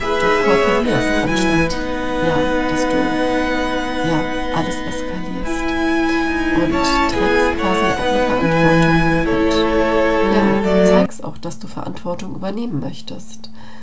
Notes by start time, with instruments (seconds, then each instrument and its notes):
0.00 cello E4, viola G#4, violin B4 E5
0.21 cello D#4
0.41 cello C#4, violin C#5
0.62 cello B3
0.83 cello A3, viola D#4, violin B4 F#5
1.07 cello G#3
1.26 cello F#3, viola E4, violin G#5
1.49 cello E3
1.69 cello B3, viola D#4, violin F#5
5.42 cello E4, viola E4, violin G#5
6.27 cello D#4
6.70 cello C#4, violin C#5 A5
7.12 cello B3, violin G#4 G#5
7.55 cello A3, violin C#5 F#5
7.96 cello B3, viola D#4, violin B4
8.39 cello E3, viola E4, violin G#5
9.24 cello A3, violin A4 C#5
10.20 cello G3
10.61 cello F#3, viola A3, violin D5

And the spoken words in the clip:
du kooperierst, anstatt ja, dass du ja alles eskalierst und trägst quasi auch eine Verantwortung und ja, zeigst auch, dass du Verantwortung übernehmen möchtest.